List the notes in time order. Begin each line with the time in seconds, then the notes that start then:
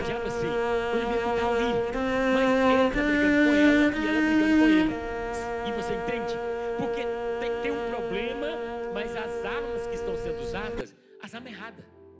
0.00 A#3
1.93 C4
2.93 D4
3.92 D#4
4.87 A#3